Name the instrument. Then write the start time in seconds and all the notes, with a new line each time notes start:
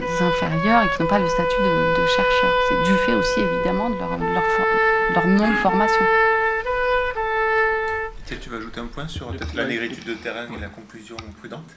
oboe
0.00 B4
0.50 C#5
0.98 B4
4.20 A4
5.41 G#4
5.68 A4
6.64 B4
7.15 A4